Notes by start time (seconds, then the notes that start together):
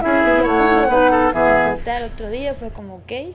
0.00 C#4 E4 G#4 E5
0.23 B3
0.43 A3 C#5 F#5
0.88 B3 D#4 B4
1.11 A4
1.32 E3 B3 G#4 E5